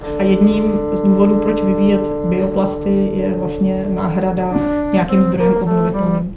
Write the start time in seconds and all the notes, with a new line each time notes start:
0.00 D3
4.48 D4
5.07 C4
5.37 A#3
5.64 A3
5.92 G3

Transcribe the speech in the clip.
A jedním z důvodů, proč vyvíjet bioplasty, je vlastně náhrada nějakým zdrojem obnovitelným.